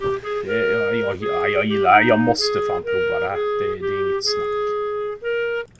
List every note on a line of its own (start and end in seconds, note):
0.00 0.22 G4
0.22 0.46 G#4
0.46 1.17 A#4
1.19 1.66 G#4
1.67 1.89 G4
1.89 2.36 D#4
2.37 2.83 G#4
2.83 3.30 A#4
3.30 3.78 G#4
3.79 4.23 G4
4.23 5.18 G#4
5.21 5.66 A#4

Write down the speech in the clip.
Jag, jag, jag, jag gillar, jag måste fan prova det här. Det, det är inget snack.